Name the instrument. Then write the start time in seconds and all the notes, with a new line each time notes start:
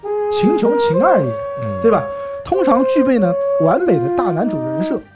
horn
0.03 G#4
0.62 A#4
0.93 C5
1.22 C#5
2.52 C5
3.15 C#5
3.76 F4
4.38 D#4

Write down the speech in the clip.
秦琼秦二爷，嗯，对吧？通常具备呢完美的大男主人设，